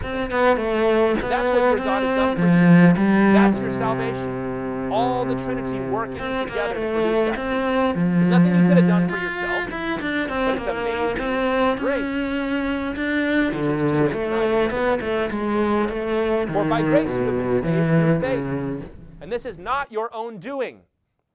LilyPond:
\new Staff \with { instrumentName = "cello" } { \time 4/4 \tempo 4 = 102 c'8 b8 a4 b4 c'4 | f4 g4 c2~ | c2~ c8 c'8 ais8 a8~ | a8 c'4 f2 f'8~ |
f'8 e'8 d'8 c'8 ais4 c'4 | cis'2 d'4 d4 | a4 b8 a8 gis4 a4 | dis4 b,4 e4 cis4 | }